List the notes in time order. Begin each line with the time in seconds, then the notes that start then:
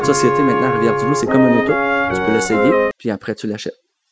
0.00 C#3 F4 G#4 C#5
1.26 C4 D#4 D#5
1.66 C#4 F5
2.08 F#3 A#4 F#5
2.51 G#3 C4 C5 F5
2.71 D#5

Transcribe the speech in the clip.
de société maintenant à Rivière-du-Loup, c'est comme un auto. Tu peux l'essayer, puis après tu l'achètes.